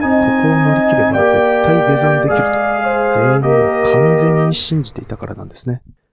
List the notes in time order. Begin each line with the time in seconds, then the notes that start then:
0.00 C4 D#4 D#5 G#5
1.13 A#3 G4 D5 G5
2.27 G#3 G#4 F5
2.83 C5
3.41 A#3 G4 A#4 D#5